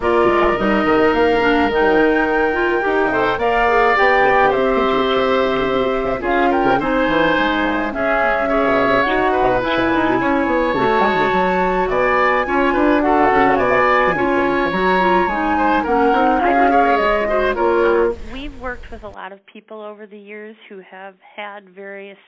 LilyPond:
<<
  \new Staff \with { instrumentName = "flute" } { \time 4/4 \tempo 4 = 106 d''4 dis''4 f''4 g''4~ | g''2 f''4 g''4 | e''2. f''8 g''8 | gis''2 e''2 |
fis''4 gis''2 a''4~ | a''4 gis''2 fis''4 | gis''2 ais''4 gis''4 | fis''4 f''4 dis''4 cis''4 | }
  \new Staff \with { instrumentName = "oboe" } { \time 4/4 ais'1~ | ais'4. c''8 d''2 | c''2. gis'8 ais'8 | c''2 gis'4 cis''4~ |
cis''8 b'4. cis''2~ | cis''4 d''4 cis''8 b'8 a'4 | d''4 cis''2~ cis''8 c''8 | ais'4 gis'8 cis''4 c''8 ais'4 | }
  \new Staff \with { instrumentName = "clarinet" } { \time 4/4 f'4 dis'4. d'8 dis'4~ | dis'8 f'8 g'8 a'8 ais'8 gis'8 g'4~ | g'2. f'4 | dis'2 cis'4 gis'4 |
fis'4 e'2 fis'4~ | fis'2 f'4 fis'4~ | fis'4 f'4 fis'8 f'8 dis'4 | cis'8 dis'8 f'16 fis'16 gis'4 fis'8 f'4 | }
  \new Staff \with { instrumentName = "bassoon" } { \time 4/4 ais8 gis8 g8 dis8 ais4 dis4~ | dis4 dis'4 ais4 b4 | c'2. cis'4 | c'8 e8 gis4 cis'2 |
dis'4 e'8 dis'8 cis'8 b8 a8 gis8 | fis4 b4 cis'8 d'4 cis'8 | b4 cis'4 fis4 gis4 | ais8 c'8 cis'4 gis4 ais4 | }
>>